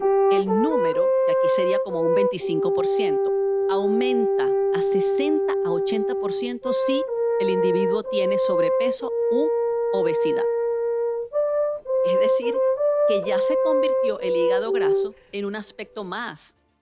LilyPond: \new Staff \with { instrumentName = "horn" } { \time 4/4 \tempo 4 = 127 g'4 a'8 b'8 c''2 | b'4 g'2.~ | g'1~ | g'2 c''4 ais'4~ |
ais'4 c''2 ais'4~ | ais'1 | d''4 c''4~ c''16 ais'16 c''8 d''4 | c''2 b'4 g'4 | }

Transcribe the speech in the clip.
el número, que aquí sería como un 25%, aumenta a 60 a 80% si el individuo tiene sobrepeso u obesidad. Es decir, que ya se convirtió el hígado graso en un aspecto más